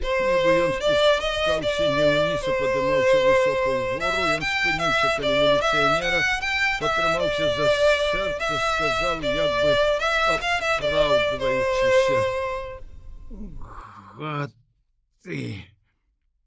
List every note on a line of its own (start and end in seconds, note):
0.02 0.80 C5
0.80 1.20 D5
1.20 1.60 D#5
1.62 2.41 D5
2.41 4.00 C5
4.00 4.40 E5
4.40 4.79 G5
4.79 5.19 E5
5.22 5.61 D5
5.61 6.01 E5
6.01 6.40 F#5
6.40 6.80 G5
6.81 7.19 E5
7.19 8.39 D5
8.39 9.19 E5
9.22 9.99 D5
9.99 10.39 E5
10.41 10.61 F5
10.61 10.81 E5
10.81 11.38 D5
11.38 12.78 C5